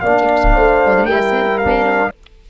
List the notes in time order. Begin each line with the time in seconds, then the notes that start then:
0.00 A#3 D4 D5 F5
0.54 A3 C5
1.05 G3 E4 A#4 G5
1.57 D4 F5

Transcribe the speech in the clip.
pudiera salir. Podría ser, pero